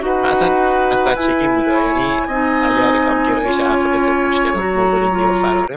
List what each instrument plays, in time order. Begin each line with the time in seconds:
0.00 bassoon D#4, clarinet F#4, oboe B4, flute F#5
1.15 bassoon E4, clarinet E4, flute G#5
1.73 oboe C#5
2.27 bassoon C4, clarinet D#4, oboe D#5
3.41 bassoon C#4, clarinet F4, oboe C#5
4.54 bassoon F#3, clarinet F#4, flute A#5
5.11 clarinet F4